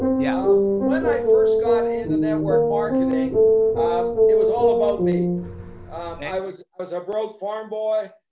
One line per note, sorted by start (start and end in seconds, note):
0.00 0.42 C4
0.43 0.80 G3
0.80 1.01 C4
1.03 1.23 A#3
1.23 1.63 A3
1.63 2.05 A#3
2.05 2.46 D#3
2.48 2.89 A#3
2.89 3.31 C4
3.33 3.74 A3
3.75 4.15 A#3
4.15 4.56 A3
4.59 4.97 A#3
4.97 5.39 F3